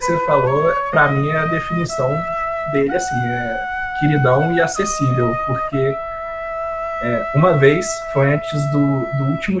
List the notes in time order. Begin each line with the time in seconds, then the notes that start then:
0.00 B4
0.46 C#5
0.92 D#5
1.88 E5
2.87 F#5
4.74 D#5
5.71 E5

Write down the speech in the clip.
que você falou, para mim, é a definição dele, assim, é queridão e acessível, porque É, uma vez, foi antes do, do último